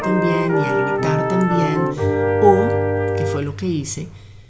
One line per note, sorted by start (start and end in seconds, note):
0.00 0.26 D#3
0.00 0.49 D#4
0.00 1.49 G4
0.00 0.49 C5
0.26 0.50 F3
0.49 0.98 G3
0.49 1.00 D4
0.49 0.97 A#4
0.97 1.47 C3
0.97 1.47 D#4
0.97 1.95 A4
1.47 1.99 D3
1.47 1.71 D4
1.47 1.95 F#4
1.74 1.96 C4
1.95 3.45 G2
1.95 3.42 A#3
1.95 3.41 D4
1.95 3.43 G4